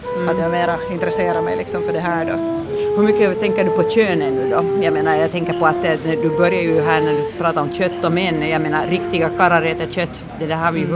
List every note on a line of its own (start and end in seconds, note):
0.02 0.97 B4
0.97 1.63 A4
1.67 2.01 G#4
2.02 2.66 E4
2.66 3.32 G#4
3.32 3.99 A4
4.03 5.32 G4
5.32 5.98 F4
6.00 6.64 A#4
6.64 7.31 A4
7.33 10.00 F4